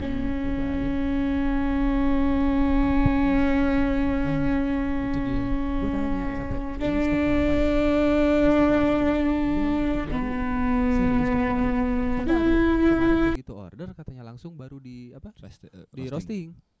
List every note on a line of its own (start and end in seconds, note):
0.00 6.78 C#4
6.78 10.06 D4
10.11 12.26 B3
12.26 13.35 E4